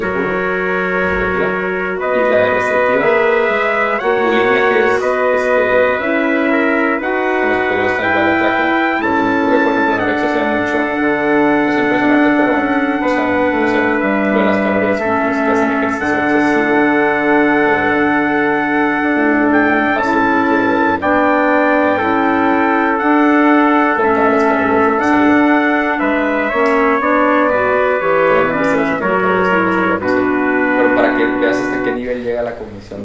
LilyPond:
<<
  \new Staff \with { instrumentName = "trumpet" } { \time 4/4 \tempo 4 = 60 cis''2 dis''4 e''4 | fis''4 dis''4 e''4 fis''4 | g''4 a''4 fis''2~ | fis''2 e''2 |
fis''2.~ fis''8 g''8 | a''4 g''2 fis''4 | e''4 fis''4 e''4 d''4 | cis''8 d''16 e''16 cis''4 b'2 | }
  \new Staff \with { instrumentName = "trumpet" } { \time 4/4 ais'2 b'2 | cis''4 b'4. ais'8 b'4~ | b'4 a'2.~ | a'4 b'2 a'4~ |
a'1~ | a'4 d''4 a'2~ | a'2 b'8 cis''4 b'8~ | b'4 ais'4 fis'2 | }
  \new Staff \with { instrumentName = "clarinet" } { \time 4/4 fis'2. gis'4 | fis'2 e'4 fis'4 | e'2 d'2~ | d'2. cis'4 |
d'1 | e'4 d'4 e'4 d'4 | cis'4 d'4. cis'8 d'8 fis'8 | g'8 cis'8 fis'8 e'8 d'2 | }
  \new Staff \with { instrumentName = "bassoon" } { \time 4/4 fis2 b4 ais8 gis8 | ais4 b4 cis'4 dis'4 | e'4 cis'4 d'4 d4 | d'8 cis'8 b8 a8 g4 a4 |
d2. d'4 | cis'4 b4 cis'4 d'4 | a4 d'4 gis8 ais8 b4 | e4 fis4 b,2 | }
>>